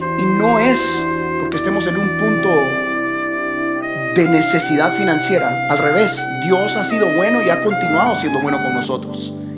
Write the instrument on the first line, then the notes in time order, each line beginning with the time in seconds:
trumpet
0.00 C5
1.52 D5
3.81 D#5
4.25 F5
4.60 F#5
5.37 F5
6.16 F#5
6.89 D#5
7.70 F5
8.06 F#5
8.26 G#5
8.46 F#5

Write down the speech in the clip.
Y no es porque estemos en un punto de necesidad financiera. Al revés, Dios ha sido bueno y ha continuado siendo bueno con nosotros.